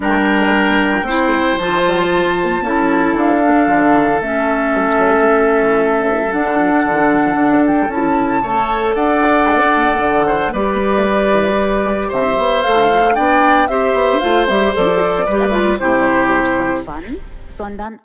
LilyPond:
<<
  \new Staff \with { instrumentName = "flute" } { \time 4/4 \tempo 4 = 114 g''2. a''4~ | a''2 f''2 | e''1 | fis''2~ fis''8 g''8 a''4~ |
a''4 fis''2. | d''2. e''4 | f''4 g''4 e''4 f''8 e''8 | d''2 c''2 | }
  \new Staff \with { instrumentName = "oboe" } { \time 4/4 ais'2 c''2~ | c''4 a'2.~ | a'1~ | a'1 |
cis''4 d''2~ d''8 c''8 | b'2. c''4~ | c''4 d''4 c''2~ | c''4 b'4 g'2 | }
  \new Staff \with { instrumentName = "clarinet" } { \time 4/4 d'2 e'4 f'4~ | f'4 e'4. d'4. | cis'1 | d'2. e'4 |
a'1 | g'1 | a'4 d'4 g'4 f'8 g'8 | a'4 g'8 f'8 e'2 | }
  \new Staff \with { instrumentName = "bassoon" } { \time 4/4 g2 c'4 f4~ | f4 cis'4 d'4 d4 | a1 | d'4 d4 d'4 cis'4 |
a4 d'2 d4 | g2. c'8 b8 | a4 b4 c'8 b8 a8 g8 | f4 g4 c2 | }
>>